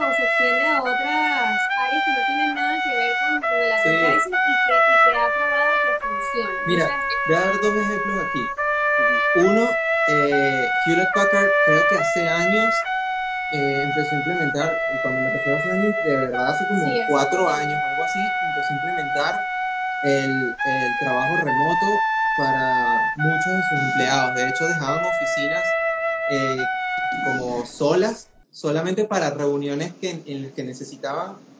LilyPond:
\new Staff \with { instrumentName = "trumpet" } { \time 4/4 \tempo 4 = 70 e''4 fis''4 g''4 fis''4 | e''4 fis''8 e''8 d''4 cis''4~ | cis''2 d''4 e''4 | fis''4 d''4 e''4 fis''4~ |
fis''4 e''2 fis''4~ | fis''1 | gis''4 a''2 fis''4~ | fis''4 e''2 fis''4 | }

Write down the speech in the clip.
o se extiende a otras áreas que no tienen nada que ver con, el advertising y, que, y que ha probado que funciona. Mira, voy a dar dos ejemplos aquí. Uno, eh, Hewlett Packard creo que hace años eh, empezó a implementar, y cuando me refiero a hace años, de verdad hace como cuatro años, algo así, empezó a implementar el, el trabajo remoto para muchos de sus empleados. De hecho, dejaban oficinas eh, como solas solamente para reuniones que, en las que necesitaban